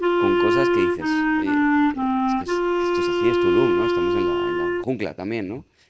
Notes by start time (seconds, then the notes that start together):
0.00 F4
0.98 D#4
1.44 D4
1.94 C4
2.45 F4